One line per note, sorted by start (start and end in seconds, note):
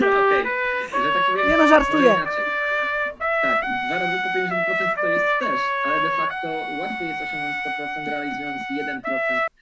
0.00 0.44 G4
0.44 0.89 B4
0.92 1.36 C#5
1.36 1.78 D5
1.78 2.23 C#5
2.24 3.15 D5
3.19 3.62 E5
3.62 4.50 F#5
4.50 4.95 E5
4.96 5.41 D5
5.41 6.30 C#5
6.30 9.00 F#5
9.03 9.48 E5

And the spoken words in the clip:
okej. Że tak powiem. Nie no, żartuję. inaczej. Tak, dwa razy po 50% to jest też, ale de facto łatwiej jest osiągnąć 100% realizując 1%